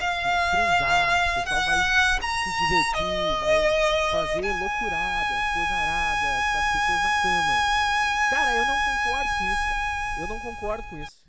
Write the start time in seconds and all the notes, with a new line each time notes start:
0.00 F5
1.45 F#5
2.21 A#5
2.93 D#5
4.42 G#5